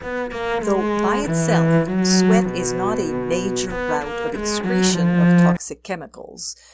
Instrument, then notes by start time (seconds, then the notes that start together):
cello
0.02 B3
0.31 A#3
0.62 G#3
1.26 E3
1.87 F#3
2.45 B2
3.70 B3
4.02 A#3
4.35 G#3
4.64 F#3
4.93 F3